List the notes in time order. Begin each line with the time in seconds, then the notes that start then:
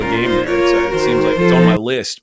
0.00 A#2 C#4 F4 A#4
0.25 D#4 C5
0.46 A#3 F4 A#4 C#5
0.88 D#3 F#4 C5
1.36 F3 F4 A4
1.57 D#4